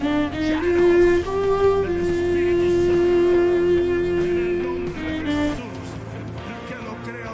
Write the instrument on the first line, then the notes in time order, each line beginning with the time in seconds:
viola
0.00 D4
0.32 D#4
0.61 F4
1.24 G4
1.86 F4
4.95 D#4
5.24 D4